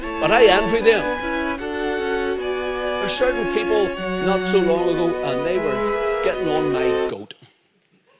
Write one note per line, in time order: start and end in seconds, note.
0.00 0.78 A3
0.00 0.77 E4
0.00 0.79 C#5
0.00 0.80 A5
0.77 1.18 B3
0.77 1.17 D4
0.77 1.58 B4
0.77 1.58 G#5
1.20 1.59 C#4
1.20 1.57 E4
1.57 1.99 D4
1.57 3.15 F#4
1.57 2.38 A4
1.57 2.37 F#5
1.99 2.37 C#4
2.37 3.16 B3
2.37 3.16 D5
2.37 3.95 G#5
3.16 3.97 C#4
3.16 3.96 F4
3.16 4.74 C#5
3.95 4.75 F#3
3.95 5.55 F#4
3.95 4.74 F#5
4.75 5.54 B3
4.75 6.73 B4
4.75 5.53 D#5
5.53 5.94 G#3
5.53 6.32 G#4
5.53 6.32 E5
5.94 6.33 A#3
6.32 6.71 B3
6.32 7.10 F#4
6.32 7.10 D#5
6.71 7.10 C4
6.71 7.10 A4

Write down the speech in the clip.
but I envy them. There's certain people not so long ago, and they were getting on my goat.